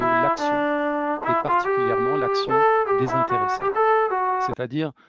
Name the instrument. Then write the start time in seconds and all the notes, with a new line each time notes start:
trombone
0.00 E4
0.38 D4
1.24 E4
1.48 F4
1.64 G4
2.49 A4
2.86 G4
3.08 E4
3.29 F#4
3.61 G4
3.75 A4
4.10 F#4